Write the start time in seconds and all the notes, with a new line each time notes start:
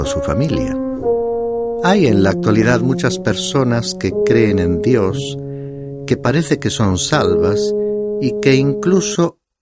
0.02 C#4
0.50 C4
1.02 A#3
2.05 F3
3.06 F#3
4.10 G#3
5.08 C#3
7.12 G#3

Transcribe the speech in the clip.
a su familia. Hay en la actualidad muchas personas que creen en Dios, que parece que son salvas y que incluso